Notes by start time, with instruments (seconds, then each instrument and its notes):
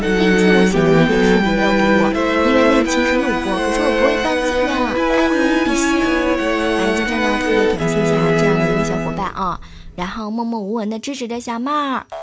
0.00 cello F#3, viola D#4, violin A4 F#5
0.71 cello E3, viola B3, violin G4 G5
1.07 cello F#3, violin A4
1.40 cello G3, viola E4, violin B4
2.13 cello A3, violin C5 E5
2.85 cello B3, violin B4 G5
3.18 violin F#5
3.54 cello A3, violin C5
4.24 cello B3, viola D#4, violin B4
4.94 viola E4, cello E4, violin G#5
5.32 cello D#4
5.66 cello C#4, violin C#5
6.04 cello B3
6.37 cello A3, violin F#5
7.06 cello B3, viola D#4, violin B4
7.45 violin A4
7.78 cello E3, viola B3, violin G#4 E5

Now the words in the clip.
那一次我写留言也是你没有读我，因为那一期是录播，可是我不会放弃的，爱你比心。哎，在这儿呢要特别感谢一下这样的一位小伙伴啊，然后默默无闻的支持着小妹儿，